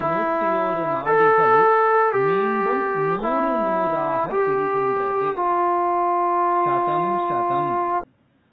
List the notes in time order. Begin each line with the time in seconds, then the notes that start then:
0.00 E4
1.05 A4
2.12 G4
3.22 E4
4.31 G4
5.36 F4